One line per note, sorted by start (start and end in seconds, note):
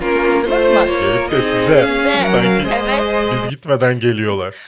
0.00 0.45 A#3
0.00 0.44 C#4
0.00 0.43 F4
0.00 0.44 A#4
0.43 0.87 A3
0.43 1.31 F4
0.43 1.09 C5
0.43 0.87 C5
0.87 1.31 A#3
0.87 1.28 C#5
1.12 1.30 A#4
1.28 1.77 C4
1.28 1.75 D#4
1.28 2.18 G#4
1.28 1.71 D#5
1.75 2.62 C#4
1.75 2.18 C#4
1.75 2.20 F5
2.18 2.62 F#3
2.18 2.61 A#4
2.18 2.41 F#5
2.43 2.64 F5
2.62 3.50 G#3
2.62 3.50 G#4
2.62 3.49 C5
2.62 3.50 D#5